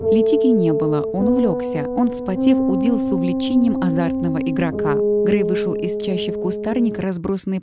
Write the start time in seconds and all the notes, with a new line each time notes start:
0.00 A3
1.18 B3
2.35 C4
4.72 G#3